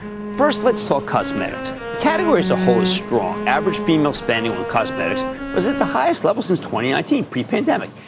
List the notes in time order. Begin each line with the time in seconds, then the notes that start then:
0.01 G#3
1.19 C#4
1.51 C4
1.77 A#3
2.06 G#3
2.37 F#3
2.96 G#3
4.16 A#3
4.76 C4
5.36 C#4